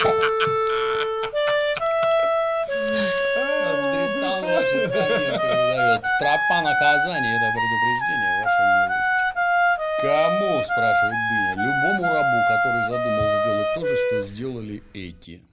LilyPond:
\new Staff \with { instrumentName = "clarinet" } { \time 4/4 \tempo 4 = 135 a'2. d''4 | e''2 cis''2~ | cis''2 c''4 cis''4 | dis''4 f''8 fis''8 gis''4 fis''4 |
gis''4 ais''4 gis''4 f''4 | fis''4 f''4 dis''2 | f''4 gis''4 fis''4 f''4~ | f''4 dis''2 b'4 | }